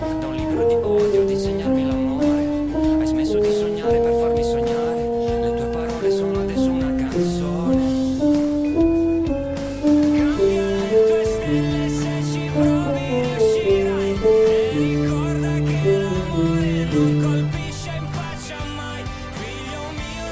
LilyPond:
\new Staff \with { instrumentName = "tuba" } { \time 4/4 \tempo 4 = 110 dis'4 ais8 gis8 g4 c'4 | d'4 dis'4 gis4 ais4~ | ais2. g4 | c'4 f4 c'4 d'4 |
e'4 cis'4 d'4 g4 | a4 d2 d'8 cis'8 | b8 a8 g4 a4 d4~ | d4 g8 fis8 e4 d4 | }